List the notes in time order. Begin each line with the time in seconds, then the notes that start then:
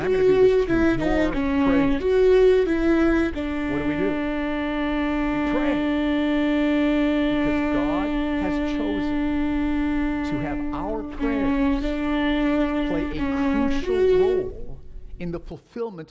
0.00 F#4
0.67 E4
0.98 D#4
1.33 C#4
1.99 F#4
2.65 E4
3.34 D4
11.18 C#4
11.81 D4
13.17 C#4
13.82 F#4